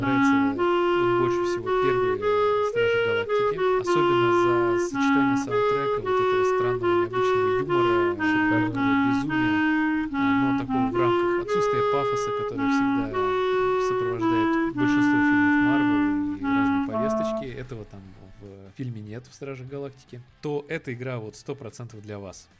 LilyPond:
\new Staff \with { instrumentName = "clarinet" } { \time 4/4 \tempo 4 = 110 cis'4 f'2 fis'4 | gis'4 ais'4 gis'8 fis'8 f'4~ | f'4 cis'4 gis'4 fis'4~ | fis'8 f'8 fis'4 f'4 dis'4 |
cis'4 dis'4. cis'4 c'8 | f'4 gis'2 cis'4 | fis'2 e'4 d'4~ | d'2 cis'4 a4 | }